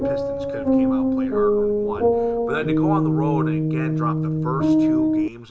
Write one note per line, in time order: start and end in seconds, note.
0.00 0.64 C#4
0.64 1.30 C4
1.30 1.96 G#3
2.00 2.62 A#3
2.62 4.59 D#3
4.59 5.25 D#4